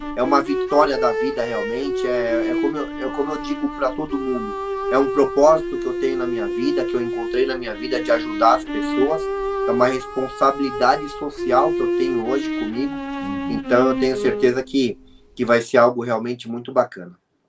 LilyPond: \new Staff \with { instrumentName = "viola" } { \time 4/4 \tempo 4 = 132 d'8 e'8 fis'8 g'8 a'4 ais'4 | fis'4 e'4 d'2~ | d'4 g'2. | f'1~ |
f'4 dis'2 d'4 | g'2 gis'2~ | gis'4 f'2 dis'4 | cis'2 c'4 gis4 | }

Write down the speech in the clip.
é uma vitória da vida realmente. É, é, como, eu, é como eu digo para todo mundo: é um propósito que eu tenho na minha vida, que eu encontrei na minha vida de ajudar as pessoas. É uma responsabilidade social que eu tenho hoje comigo. Uhum. Então, eu tenho certeza que, que vai ser algo realmente muito bacana.